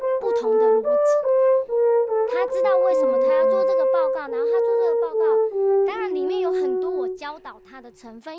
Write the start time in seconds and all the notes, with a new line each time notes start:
0.00 C5
0.22 A#4
0.42 A4
0.84 D5
1.23 C5
1.68 A#4
2.08 A4
2.27 B4
2.48 C5
4.27 A#4
5.10 A4
5.50 G4
5.94 F#4